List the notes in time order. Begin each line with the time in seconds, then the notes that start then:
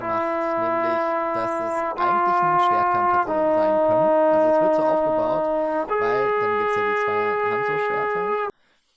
0.00 E4
1.96 F4
3.26 D#4
5.89 G#4